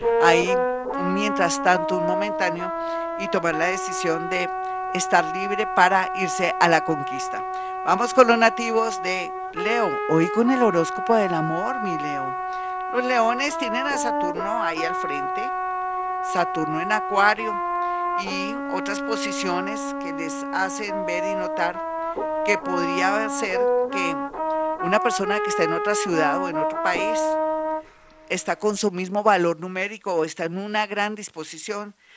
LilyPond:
\new Staff \with { instrumentName = "trombone" } { \time 4/4 \tempo 4 = 69 ais8 b8 cis'4 dis'4 e'4 | fis'1~ | fis'2. gis'4 | fis'2.~ fis'8 e'8 |
d'8 e'8 fis'2. | f'4 cis'2. | dis'4 e'8 dis'8 cis'4 b8 cis'8 | dis'8 fis'8 gis'4 cis'8 dis'16 e'16 dis'4 | }